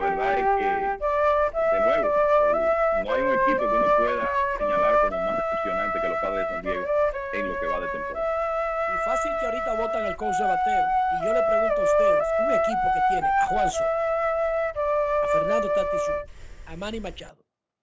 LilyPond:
\new Staff \with { instrumentName = "flute" } { \time 4/4 \tempo 4 = 118 g'2 d''4 e''4 | d''4 e''4 c''4 d''4 | cis''4 d''4 e''2~ | e''4 d''16 cis''16 d''8 cis''2 |
e''1 | fis''2 e''4 d''4 | e''4 fis''4 g''8 fis''8 e''4~ | e''4 d''2. | }